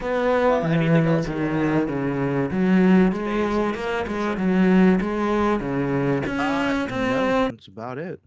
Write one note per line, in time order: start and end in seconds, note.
0.00 0.62 B3
0.62 1.24 E3
1.26 1.88 D#3
1.88 2.50 C#3
2.51 3.12 F#3
3.12 3.74 G#3
3.74 4.05 A#3
4.07 4.37 G#3
4.37 4.99 F#3
5.00 5.60 G#3
5.60 6.22 C#3
6.26 6.88 C#4
6.89 7.50 C4